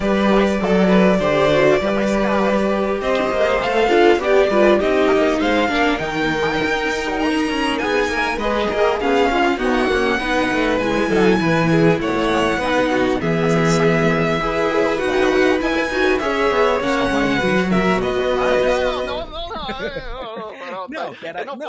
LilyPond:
<<
  \new Staff \with { instrumentName = "violin" } { \time 4/4 \tempo 4 = 100 d''1~ | d''4 dis''4 f''4 d''4 | dis''4 f''4 g''2 | ais''4 gis''4 dis''4 f''4 |
fis''2 gis''2 | fis''2 e''2~ | e''4 fis''4 gis''4 e''4 | fis''4. e''8 dis''2 | }
  \new Staff \with { instrumentName = "violin" } { \time 4/4 b'4 a'8 b'8 c''4 b'4~ | b'4 c''4. a'8 g'8 b'8 | g'4 c''8 ais'2~ ais'8~ | ais'4 gis'8 ais'8 b'8 ais'8 gis'8 f'8 |
fis'4 b'4. a'8 b'8 gis'8 | cis''4 b'8 fis'8 gis'2 | b'2. cis''4~ | cis''4 b'8 ais'8 b'2 | }
  \new Staff \with { instrumentName = "viola" } { \time 4/4 g'4 a'4 g'8 fis'8 g'4~ | g'2 a'8 f'8 g'8 f'8 | dis'4. d'8 dis'2~ | dis'2 gis'4 cis'4 |
b8 ais8 dis'4 e'2~ | e'4 dis'4 b2 | gis'4 fis'4 e'8 fis'8 gis'4 | cis'4 fis'2. | }
  \new Staff \with { instrumentName = "cello" } { \time 4/4 g4 fis4 d4 g4~ | g4 c'8 ais8 a8 d'8 b8 g8 | c'8 ais8 gis8 ais8 dis4 dis'4~ | dis'8 cis'8 b8 ais8 gis8 ais8 b8 cis'8 |
dis'8 cis'8 b8 a8 gis8 fis8 e4 | a4 b4 e2 | e'4 dis'4 e'8 dis'8 cis'8 b8 | ais8 gis8 fis4 b2 | }
>>